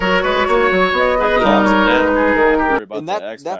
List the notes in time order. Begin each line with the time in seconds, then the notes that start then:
0.00 F#3 F#4 A#4 C#5
0.23 G#3 B4
0.47 A#3 C#5
0.71 F#3
0.92 B3 D#5
1.18 G#4 B4
1.39 G3 D#4 A#4
1.64 C#5
1.88 G#3 B4
2.15 G#4
2.34 D#3 A#4
2.58 G4
2.69 C#4